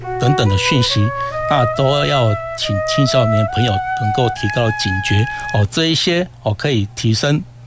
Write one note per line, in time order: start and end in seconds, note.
0.02 0.44 F#4
0.44 0.88 B4
0.88 1.31 C#5
1.31 1.73 D#5
1.73 2.60 E5
2.61 3.05 D#5
3.05 3.47 E5
3.47 4.34 F#5
4.34 5.63 G#5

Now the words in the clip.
等等的讯息，那都要请青少年朋友能够提高警觉哦，这一些哦可以提升